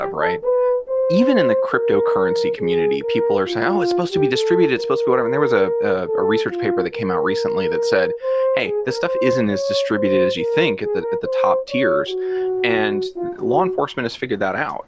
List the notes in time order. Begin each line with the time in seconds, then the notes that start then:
0.00 G4
0.20 A4
0.42 B4
0.87 C5
1.71 A#4
2.57 G#4
3.00 A#4
3.45 F4
4.10 G4
4.31 A4
4.75 A#4
6.05 A4
6.47 F4
6.92 A#4
8.20 C5
8.63 G#4
8.87 A#4
9.04 C5
9.48 C#5
9.93 C5
10.36 A#4
10.80 G#4
11.00 A#4
11.23 C5
11.68 C#5
12.05 F#4
13.15 F4
13.38 F#4